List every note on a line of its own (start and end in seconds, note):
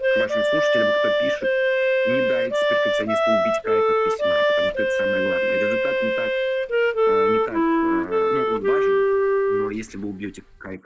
0.00 0.28 C5
0.29 1.40 D5
1.40 2.50 C5
2.50 3.06 D5
3.06 3.62 E5
3.63 4.18 A4
4.18 4.74 D5
4.74 6.68 C5
6.69 6.94 A#4
6.94 7.49 A4
7.50 8.06 E4
8.07 8.61 A4
8.61 9.72 G4